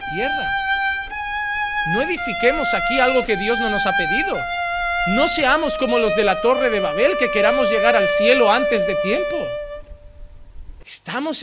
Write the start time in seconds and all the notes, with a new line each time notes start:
0.00 G5
1.10 G#5
2.16 F5
3.28 G5
4.33 F5
5.44 D#5
6.53 D5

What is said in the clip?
tierra. No edifiquemos aquí algo que Dios no nos ha pedido. No seamos como los de la torre de Babel, que queramos llegar al cielo antes de tiempo. Estamos